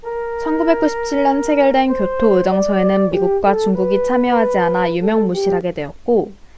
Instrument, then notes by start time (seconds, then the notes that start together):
horn
0.02 A#4
1.86 C5
2.49 D5
3.12 G4
3.44 A4
3.74 B4
4.99 A4
5.33 G4